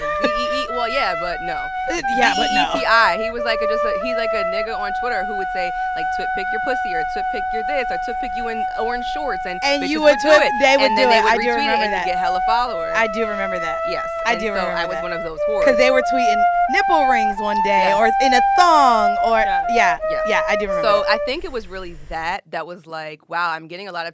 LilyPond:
\new Staff \with { instrumentName = "flute" } { \time 4/4 \tempo 4 = 90 d''4 e''4 fis''4 g''8 fis''8 | e''4 d''4 e''4 fis''4~ | fis''1~ | fis''2. gis''4 |
a''4 gis''4 fis''4 e''4~ | e''2. d''4 | f''4 g''4 a''4 g''4 | f''4 g''8 f''8 dis''4 d''4 | }